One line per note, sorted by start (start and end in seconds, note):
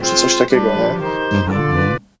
0.00 0.48 G#3
0.00 0.49 C4
0.00 0.47 F4
0.00 0.49 C5
0.47 0.73 G3
0.47 1.01 D4
0.47 1.47 G4
0.47 0.99 B4
0.74 0.99 F3
0.99 1.49 D#3
0.99 1.51 D#4
0.99 1.50 C5
1.50 1.98 D3
1.50 1.98 F4
1.50 1.74 A4
1.50 1.98 D5
1.74 1.98 B4